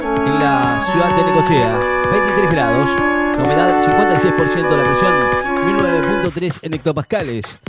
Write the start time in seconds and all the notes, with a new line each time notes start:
0.00 A3 C#4 C#5 G#5
0.44 G#3
0.84 F#3 F#4 A5
1.69 B3 D5 G#5
2.54 C#4 F4 C#5
2.96 D4
3.36 F#4 A4 F#5
4.19 G#5
4.60 B3 D5
5.42 C#4 F4 C#5
5.86 B4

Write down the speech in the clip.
en la ciudad de Necochea, 23 grados. La humedad 56%, la presión 1009.3 en hectopascales.